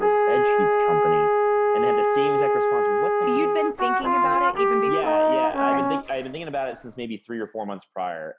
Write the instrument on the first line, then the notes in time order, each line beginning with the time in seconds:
trombone
0.00 G#4
3.79 F#4
4.04 F4
4.55 G4
5.04 D#4
5.53 C#4